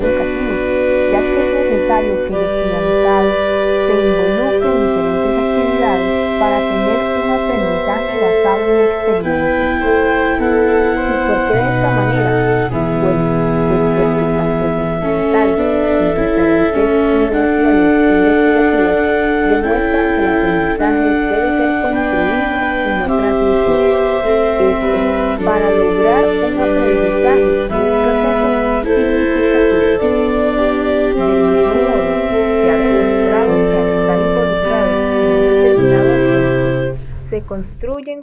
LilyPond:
<<
  \new Staff \with { instrumentName = "clarinet" } { \time 4/4 \tempo 4 = 52 b'2 d''2 | e''1 | g''4 fis''2 e''4~ | e''2. fis''4~ |
fis''4 g''4 fis''4 g''4 | e''2 d''4 b'4 | e''4 c''4 d''4 e''4~ | e''4 d''2 c''4 | }
  \new Staff \with { instrumentName = "viola" } { \time 4/4 fis'2 b'2 | c''1 | b'8 c''8 a'8 c''8 b'8 a'8 gis'4~ | gis'4 a'2.~ |
a'2. b'4 | c''4. b'8 a'4 g'4 | b'4 a'4. g'4. | a'2 g'2 | }
  \new Staff \with { instrumentName = "viola" } { \time 4/4 d'2 g'2~ | g'2. a'4 | e'2 dis'4 b4~ | b4 cis'8 d'8 e'8 cis'8 d'4~ |
d'4 e'4 d'2 | g'4 c'4 d'2 | b4 e'4 d'4 c'4~ | c'2 b4 e'4 | }
  \new Staff \with { instrumentName = "tuba" } { \time 4/4 b2 g2 | c'2~ c'8 b8 a4 | b8 a8 b4 b,4 e4~ | e4 a8 b8 cis'8 a8 d'4~ |
d'4 cis'4 d'4 b4 | c'8 b8 a8 g8 fis4 g4 | gis4 a4 b4 c'8 b8 | a8 g8 f4 g4 c4 | }
>>